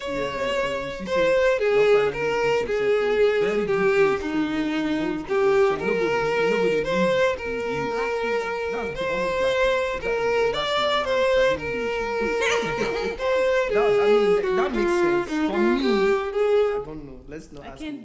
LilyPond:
\new Staff \with { instrumentName = "violin" } { \time 4/4 \tempo 4 = 114 cis''2 c''4 gis'4 | ais'4 gis'2 g'4 | dis'2 g'4 ais'4~ | ais'4 c''4 ais'2~ |
ais'4 c''2 ais'4 | d''4 c''4 ais'2~ | ais'4 c''4 gis'4. fis'8 | f'4 dis'8 f'8 g'4 gis'4 | }